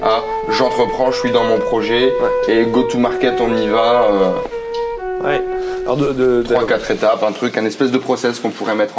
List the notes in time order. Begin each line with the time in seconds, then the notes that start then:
0.00 A4
1.00 B4
1.76 A#4
1.99 B4
2.48 A#4
3.00 F#4
3.48 B4
4.50 A#4
4.97 F#4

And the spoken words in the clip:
à j'entreprends, je suis dans mon projet Ouais. et go to market, on y va. euh, Ouais. Alors, de, de, de- 3-4 étapes, un truc, un espèce de process qu'on pourrait mettre